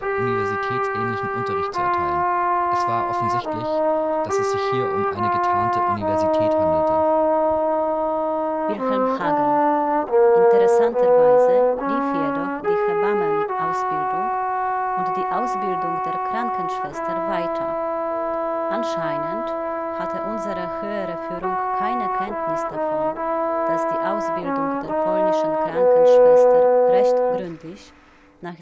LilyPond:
\new Staff \with { instrumentName = "trombone" } { \time 4/4 \tempo 4 = 70 g'2 f'2 | dis'4 g'4 f'4 dis'4~ | dis'2~ dis'16 c'8 d'4 ais16~ | ais8. b4 cis'4 gis'4 fis'16~ |
fis'2.~ fis'8. e'16~ | e'1~ | e'4 fis'4 e'8 dis'8 e'4~ | e'8 cis'8 dis'4 b2 | }